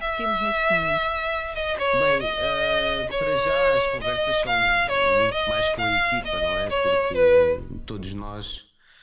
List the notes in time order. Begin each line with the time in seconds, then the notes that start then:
0.00 E5
1.54 D#5
1.78 C#5
2.20 D#5
3.11 C#5
4.01 D#5
4.46 F5
4.88 C#5
5.32 D#5
5.78 F5
6.25 D#5
6.69 C#5
7.14 B4